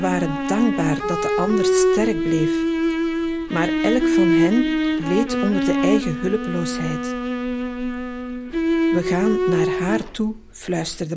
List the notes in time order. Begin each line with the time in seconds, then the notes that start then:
0.00 C#4
0.99 G#4
1.49 F#4
1.98 E4
3.50 D#4
4.00 E4
4.50 D#4
5.02 C#4
5.27 B3
5.51 C#4
6.00 B3
8.53 E4
9.01 F#4
9.88 E4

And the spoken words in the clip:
waren dankbaar dat de ander sterk bleef, maar elk van hen leed onder de eigen hulpeloosheid. We gaan naar haar toe, fluisterde